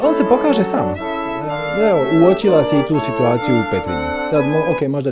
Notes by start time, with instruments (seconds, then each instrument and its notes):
0.00 bassoon A3, horn C#4, saxophone E4, violin A4
0.24 bassoon G#3
0.47 bassoon F#3, saxophone F#4
0.72 horn D4
0.94 bassoon C#3, horn E4, saxophone A4, violin E5
1.44 bassoon D3, horn D4, violin F5
1.91 bassoon A3, horn C#4, violin E5
2.16 saxophone G4
2.40 bassoon A#3, horn D4, saxophone F4, violin D5
2.69 saxophone G4
2.89 bassoon A3, horn E4, saxophone A4, violin C#5
3.36 bassoon D4, horn D4, violin F5
3.85 bassoon C4, violin F#5
4.33 bassoon B3, saxophone B4, violin G#5